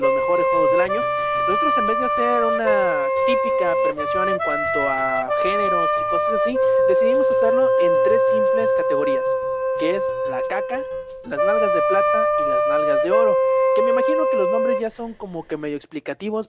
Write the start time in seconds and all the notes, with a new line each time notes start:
0.00 C5
0.87 D5
2.64 C5
3.95 D5
4.38 E5
5.26 D5
6.51 C5
11.35 D5
13.09 C5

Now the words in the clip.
los mejores juegos del año. Nosotros en vez de hacer una típica premiación en cuanto a géneros y cosas así, decidimos hacerlo en tres simples categorías, que es la caca, las nalgas de plata y las nalgas de oro. Que me imagino que los nombres ya son como que medio explicativos,